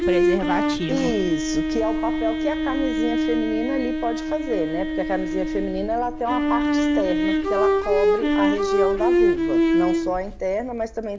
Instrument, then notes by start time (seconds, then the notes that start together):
viola
0.00 F4
0.41 D4
0.78 D#4
6.28 D4
7.04 D#4
7.44 G4
7.83 G#4
8.21 D4
8.57 G4
8.98 F4
9.36 E4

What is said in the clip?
preservativo. Isso, que é o papel que a camisinha feminina ali pode fazer, né? Porque a camisinha feminina ela tem uma parte externa que ela cobre a região da vulva, não só a interna, mas também